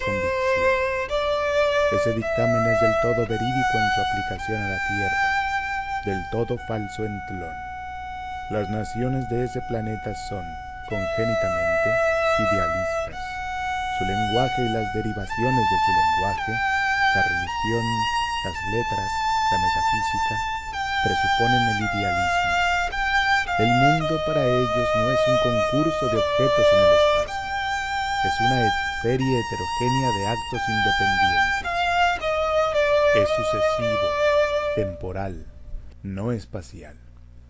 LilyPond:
\new Staff \with { instrumentName = "violin" } { \time 4/4 \tempo 4 = 55 c''4 d''4 e''4 fis''4 | g''2 fis''2~ | fis''2 e''2 | fis''2 a''4 g''4 |
ais''4 a''2 g''4 | f''4 g''8 f''8 dis''2 | d''4 g''4.~ g''16 ais''4~ ais''16 | g''4 f''8 dis''8 d''8 dis''8 d''4 | }